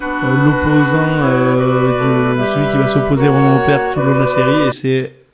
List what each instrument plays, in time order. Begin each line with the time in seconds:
0.00 bassoon B3, clarinet D4, oboe F#4, flute B4
1.19 clarinet E4, flute C#5
1.56 clarinet F#4, oboe B4, flute D5
1.98 bassoon A3
2.36 bassoon G3, clarinet G4, flute E5
3.13 bassoon A#3, clarinet F#4, oboe C#5, flute F#5
3.95 bassoon B3, oboe B4, flute D5